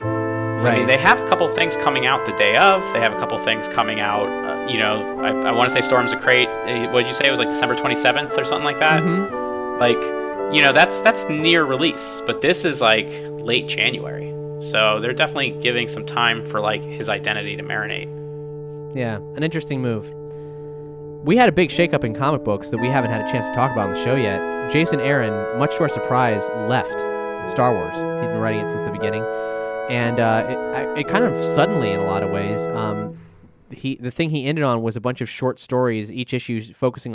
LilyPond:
<<
  \new Staff \with { instrumentName = "trumpet" } { \time 4/4 \tempo 4 = 58 a'4. b'8 c''4 d''4~ | d''4 e''8 f''8 g''4 fis''4 | e''4 d''4 e''2 | fis''1~ |
fis''1~ | fis''2 a''4 gis''4 | fis''2 gis''2 | fis''2 e''2 | }
  \new Staff \with { instrumentName = "horn" } { \time 4/4 e'2 a'2 | g'2 a'2~ | a'8 g'8 fis'4 b'4 a'4~ | a'1~ |
a'1~ | a'2. gis'4 | cis''4 b'4. a'8 b'8 gis'8 | cis''4 b'8 a'8 gis'2 | }
  \new Staff \with { instrumentName = "trombone" } { \time 4/4 c'4. d'8 e'4 d'4~ | d'4 c'8 d'8 e'4 d'4 | cis'4 d'2 cis'4 | d'1~ |
d'1~ | d'2 dis'4 e'4~ | e'4 dis'4 e'2~ | e'4 dis'4 b2 | }
  \new Staff \with { instrumentName = "tuba" } { \time 4/4 a,4 a4. g8 fis4 | b4 c'4 cis'4 d'4 | a4 b8 a8 g4 a4 | d1~ |
d1~ | d4 d'4 c'4 b4 | a2 gis8 fis8 e4 | a4 b4 e2 | }
>>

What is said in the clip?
'Cause, I mean, they have a couple things coming out the day of. They have a couple things coming out. Uh, you know, I, I want to say Storms of Crait. What did you say? It was like December twenty seventh or something like that. Mm-hmm. Like, you know, that's that's near release, but this is like late January. So they're definitely giving some time for like his identity to marinate. Yeah, an interesting move. We had a big shakeup in comic books that we haven't had a chance to talk about on the show yet. Jason Aaron, much to our surprise, left Star Wars. He's been writing it since the beginning, and uh, it I, it kind of suddenly, in a lot of ways. Um, he the thing he ended on was a bunch of short stories, each issue focusing